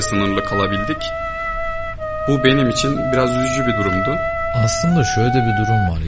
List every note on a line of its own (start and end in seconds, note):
0.00 0.97 D#5
0.97 1.96 E5
1.97 2.95 D#5
2.95 4.90 E5
4.90 5.88 F#5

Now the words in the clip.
sınırlı kalabildik. Bu benim için biraz üzücü bir durumdu. Aslında şöyle de bir durum var.